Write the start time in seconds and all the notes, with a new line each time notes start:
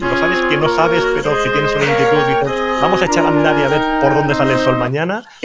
0.00 C#4 F4 G#4 C#5
0.30 C4
0.60 A#3 A#4
0.91 F#4
1.23 G#3 G#4 C5 D#5
1.83 A#3 A#4 C#5 F5
2.14 G5
2.44 C4 G#4 D#5 G#5
2.77 F#4
3.05 D4 F4 A#4 A#5
3.36 G#5
3.67 D#4 G5
4.26 C4 C5 D#5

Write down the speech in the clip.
¿Lo sabes que no sabes, pero que tienes una inquietud dices, vamos a echar a andar y a ver por dónde sale el sol mañana?